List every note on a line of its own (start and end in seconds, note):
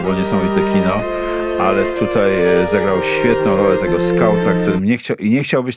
0.00 0.99 G3
0.00 0.95 G4
0.00 0.98 A#4
0.00 1.95 D#5
1.00 1.94 A3
1.00 2.42 F4
1.00 2.42 C5
1.94 2.87 A#3
1.94 2.91 D5
2.42 2.65 G4
2.42 3.85 A#4
2.65 2.88 G#4
2.87 3.82 D#3
2.87 3.83 G4
2.87 4.79 C5
3.83 4.79 F3
3.83 4.31 F4
3.83 4.79 A4
4.35 4.79 D#4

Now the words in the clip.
było niesamowite kino, ale tutaj e, zagrał świetną rolę tego skauta, którym nie chciał, i nie chciał być